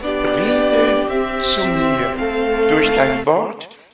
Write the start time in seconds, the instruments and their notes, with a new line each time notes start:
0.00 cello B3, viola D4, violin G4 D5
1.08 cello C4, viola C4, violin E5
2.17 cello A3, violin A4 F5